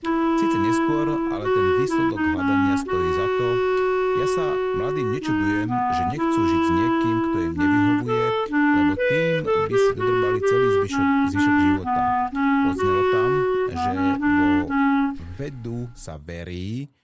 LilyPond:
\new Staff \with { instrumentName = "clarinet" } { \time 4/4 \tempo 4 = 127 e'2. fis'4 | e'8 dis'8 cis'4 fis'2~ | fis'2. dis'4 | b4 e'2. |
d'4 a'4 d'4 b'4 | a'8 g'8 fis'4 g'4 cis'4 | d'4 b4 cis'4 fis'4~ | fis'4 b8 cis'8 d'4 cis'4 | }